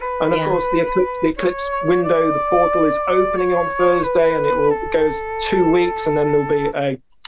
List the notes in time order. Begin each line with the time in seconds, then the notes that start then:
0.00 B4
1.36 C#5
2.03 D5
3.37 C#5
4.03 B4
4.70 A4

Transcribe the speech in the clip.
And of yeah. course, the eclipse, the eclipse window, the portal is opening on Thursday, and it will goes two weeks, and then there'll be a